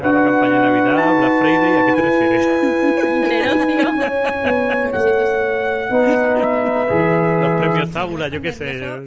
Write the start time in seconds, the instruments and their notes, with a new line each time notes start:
0.00 tuba D4, trombone F#4, horn B4, trumpet F#5
0.97 tuba D#4, trumpet A5
1.95 tuba E4, trombone E4, trumpet G#5
3.45 tuba D#4
3.93 tuba C#4, horn C#5
4.43 tuba B3
4.92 tuba A3, trumpet F#5
5.89 tuba B3, trombone D#4, horn B4
6.41 trumpet E5
6.88 tuba E3, trombone G#4